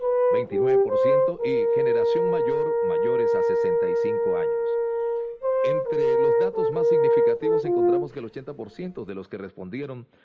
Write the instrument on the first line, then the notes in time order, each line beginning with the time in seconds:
horn
0.00 B4
0.50 G4
0.88 C5
1.38 A#4
5.41 C5
5.85 A#4
6.53 A4
6.72 A#4
7.41 A4
7.63 F4